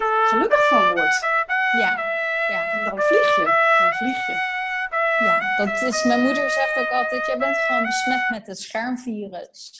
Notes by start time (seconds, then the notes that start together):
0.00 A4
0.50 D5
0.96 F#5
1.22 E5
1.48 F#5
1.97 E5
2.97 D5
3.45 E5
3.91 F#5
4.91 E5
5.41 F#5
5.66 E5
5.92 D#5
7.39 E5
7.84 F#5